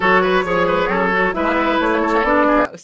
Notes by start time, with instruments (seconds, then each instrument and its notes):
0.00 bassoon F#3, clarinet F#4, oboe A4, flute C#5
0.21 oboe B4
0.43 bassoon F3, clarinet G#4, oboe C#5
0.66 oboe B4
0.88 bassoon F#3, oboe A4
1.12 clarinet F#4
1.33 bassoon G#3, clarinet E4, oboe B4, flute E5
1.79 bassoon A3, flute C#5
2.01 oboe A4
2.23 bassoon B3, clarinet D4, flute D5
2.47 oboe G#4